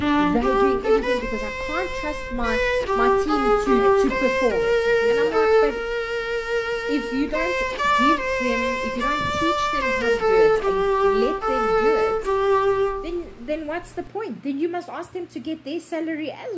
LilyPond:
\new Staff \with { instrumentName = "viola" } { \time 4/4 \tempo 4 = 147 d'4 g'4 a'8 b'8 c''4~ | c''2 b'4 g'4 | gis'4 g'4 c''4 ais'4~ | ais'4 a'4 ais'2~ |
ais'2 c''4 d''4 | c''2 d''2 | c''8 ais'8 a'4 g'2 | a'2 g'2 | }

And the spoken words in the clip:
they're doing everything because i can't trust my my team to That's to a- perform that's a big and i'm one. like but if you don't give them if you don't teach them how to do it and let them do it then then what's the point then you must ask them to get their salary as